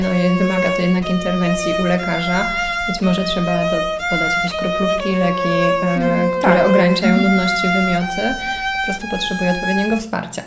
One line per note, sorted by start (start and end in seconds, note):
0.01 1.01 C#5
1.02 1.99 D#5
1.99 2.99 F5
3.03 3.99 D#5
3.99 4.49 F5
4.50 5.00 D#5
5.00 6.00 C#5
6.01 7.01 C5
7.01 8.00 F5
8.00 9.00 G5
9.00 10.00 G#5